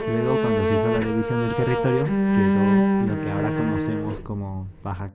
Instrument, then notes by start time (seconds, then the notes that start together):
cello
0.00 A3
1.03 A#3
2.08 G3
3.07 D#3